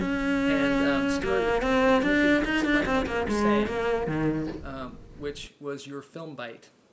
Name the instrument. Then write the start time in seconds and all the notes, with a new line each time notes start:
cello
0.00 C#4
1.23 A#3
1.61 C4
2.02 D4
2.44 D#4
2.64 D4
2.85 C4
3.06 A#3
3.28 G#3
3.66 A#3
4.07 D#3